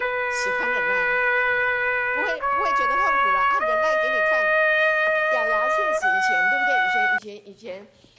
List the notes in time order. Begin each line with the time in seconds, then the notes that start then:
0.00 B4
2.40 C#5
3.59 D#5
6.01 F#5